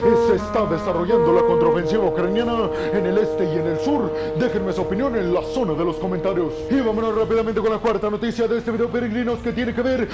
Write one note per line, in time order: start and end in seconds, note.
0.00 0.36 A#3
0.36 1.07 G#3
1.07 1.78 A#3
1.78 7.67 D#3